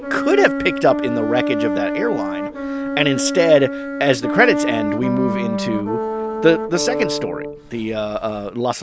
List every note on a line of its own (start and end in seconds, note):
0.00 0.83 C#4
0.86 2.52 D4
2.53 4.19 C#4
4.20 5.00 D4
5.00 5.84 G3
5.84 6.67 A3
6.70 7.53 D3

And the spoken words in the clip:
could have picked up in the wreckage of that airline and instead, as the credits end, we move into the, the second story, the uh, uh, Las